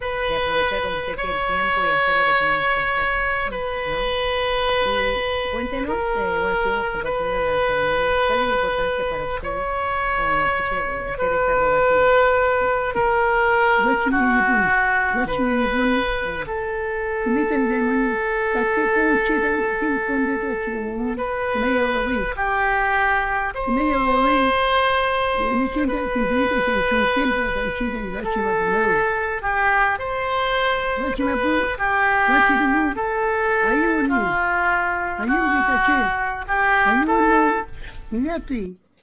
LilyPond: \new Staff \with { instrumentName = "oboe" } { \time 4/4 \tempo 4 = 51 b'4 cis''2 b'4~ | b'4 ais'4 b'2 | cis''4. b'4. ais'4 | fis'4 b'4 a'2~ |
a'2 b'4 g'4 | c''2 b'2 | a'4 g'8 c''4 b'8 g'4 | a'4 f'4 fis'4 g'8 a'8 | }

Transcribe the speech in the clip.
de aprovechar, como usted decía, el tiempo y hacer lo que tenemos que hacer, ¿no? Y cuéntenos, eh, bueno, estuvimos compartiendo la ceremonia, ¿cuál es la importancia para ustedes como mapuche eh, hacer esta rogativa? Quinturita, en chunquento, tan chinta ni ayuni kitache, ayuni ingatui,